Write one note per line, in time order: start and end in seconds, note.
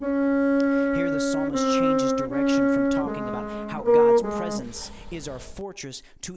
0.00 1.52 C#4
1.52 2.29 C4
2.29 3.04 C#4
3.04 3.81 G#3
3.84 4.21 A#3
4.21 4.59 G#3